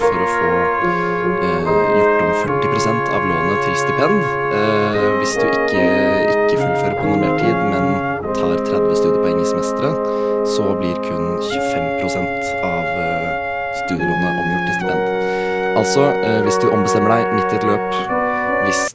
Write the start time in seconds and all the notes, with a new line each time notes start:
0.00 A#3 F4 A#4 C#5
0.81 F3 G#4
1.24 F#3
1.65 G#3 D#4 C5
2.45 C#3 F4 C#5
4.92 G#3 C4 D#5
5.34 A#3 C#4
5.72 C4 D#4
6.17 G#3
6.54 C#3 F5
6.99 D#3 C#4
7.18 C4
7.39 F3 C#4
7.80 C#3
8.21 G#3 C4 D#5
11.49 C#4 F5
13.98 F3 G#5
14.79 F#3 A#4 F#5
16.44 F#4 C#5
18.09 B3 B4 D5
18.48 C#4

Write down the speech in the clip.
for å få eh, gjort om 40% av lånet til stipend. Eh, hvis du ikke, ikke fullfører på normert tid, men tar 30 studiepoeng i semesteret, så blir kun 25 av eh, studielånet omgjort til stipend. Altså, eh, hvis du ombestemmer deg midt i et løp, hvis